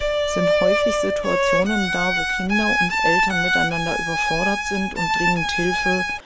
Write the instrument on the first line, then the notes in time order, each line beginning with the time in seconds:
violin
0.00 D5
1.23 C#5
1.66 F#5
2.49 G#5
2.90 A5
3.30 F#5
3.70 G#5
4.96 A5
5.36 G#5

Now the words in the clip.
sind häufig Situationen da, wo Kinder und Eltern miteinander überfordert sind und dringend Hilfe